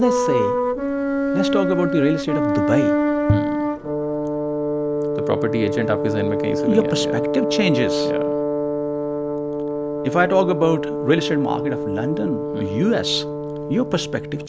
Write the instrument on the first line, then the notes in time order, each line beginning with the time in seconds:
bassoon
0.00 B3
0.75 C#4
2.25 D4
3.83 D3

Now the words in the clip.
دا سے let's talk about the real estate of Dubai تو پراپرٹی ایجنٹ آپ کے ذہن میں کہیں سے perspective changes If I talk about real estate market of London, US, your perspective